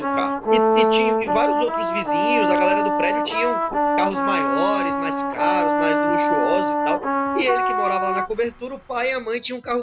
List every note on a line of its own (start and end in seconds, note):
0.00 0.41 C#4
0.45 1.25 A3
1.25 1.67 D4
1.67 2.05 E4
2.05 3.29 D4
3.30 3.71 E4
3.73 4.12 D4
4.12 5.36 C#4
5.36 7.02 D4
7.03 7.44 C#4
7.47 8.29 F#4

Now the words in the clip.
o carro. E, e, tinha, e vários outros vizinhos, a galera do prédio tinham carros maiores, mais caros, mais luxuosos e tal. E ele que morava lá na cobertura, o pai e a mãe tinham um carro